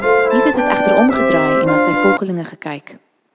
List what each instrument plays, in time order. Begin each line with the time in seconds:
0.00 tuba A3, trombone F4, horn C5, trumpet F5
0.24 trombone E4, trumpet A5
0.53 tuba B3, trombone D4, horn D5, trumpet G5
1.09 tuba C4, trombone G4, horn C5, trumpet E5
1.64 tuba D4, trombone F4, trumpet F5
1.92 horn B4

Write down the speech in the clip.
Jesus het egter omgedraai en na sy volgelinge gekyk.